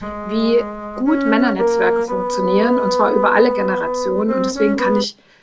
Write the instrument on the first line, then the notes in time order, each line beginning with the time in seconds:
bassoon
0.01 G#3
1.04 C#4
1.58 A#3
2.06 B3
4.26 C4
4.54 C#4
4.76 B3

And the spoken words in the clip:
wie gut Männernetzwerke funktionieren und zwar über alle Generationen. Und deswegen kann ich,